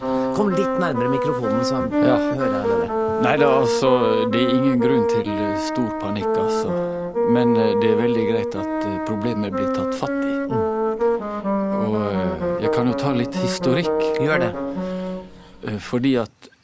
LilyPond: \new Staff \with { instrumentName = "bassoon" } { \time 4/4 \tempo 4 = 126 c4 c'4 b4 c'4 | d'4 c'8 ais8 a4 ais4 | b4 c'4 ais4 dis'4~ | dis'4 a4 f4 ais4~ |
ais2 dis'2 | c'4 cis'4 a4 ais8 gis8 | g4 gis8 fis8 f8 dis8 cis4 | fis8 f8 dis4 f8 cis8 fis4 | }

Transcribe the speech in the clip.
Kom litt nærmere mikrofonen, så ja. hører jeg bedre. Nei da, altså. Det er ingen grunn til eh, stor panikk, altså. Men eh, det er veldig greit at eh, problemet blir tatt fatt i. Mm. Og jeg kan jo ta litt historikk. Gjør det. Fordi at